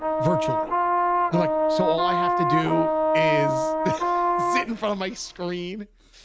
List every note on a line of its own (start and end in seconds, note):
0.00 0.67 D#4
0.70 1.32 F4
1.32 1.97 D#4
1.97 2.64 F4
2.68 3.99 D#4
3.99 4.66 F4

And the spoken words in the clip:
virtually." And I'm like, so all I have to do is sit in front of my screen